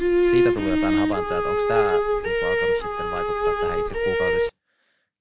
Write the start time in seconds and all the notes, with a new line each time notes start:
0.00 F4
0.57 D#4
1.12 G#4
2.24 A#4
2.80 G#4
3.94 A#4